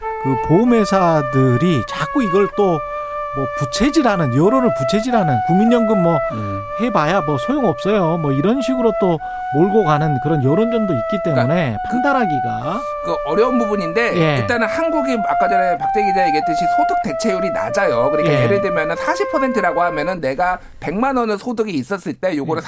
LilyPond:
\new Staff \with { instrumentName = "flute" } { \time 4/4 \tempo 4 = 95 a'4 d''2 cis''4 | d''2. e''4 | fis''4 e''4 d''2~ | d''4. e''4 fis''4.~ |
fis''8 e''2 fis''4. | d''2. e''4 | f''4 g''4 f''4 e''4 | d''2 c''2 | }